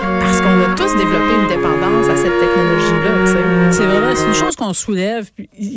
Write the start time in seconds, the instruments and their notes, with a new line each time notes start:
0.00 cello F#3, viola A#3, trumpet C#5, oboe F5
0.75 cello G#3, viola D#4, trumpet C5, oboe D#5
1.50 cello C#3, viola F4, trumpet G#4, oboe C#5
2.26 cello A#3, trumpet A#4
2.63 cello G#3
3.02 cello F#3, viola F#4
3.38 cello F3
3.77 cello D#3, oboe D#5
4.14 trumpet C5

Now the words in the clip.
parce qu'on a tous développé une dépendance à cette technologie-là, tu sais? C'est vraiment, c'est une chose qu'on soulève.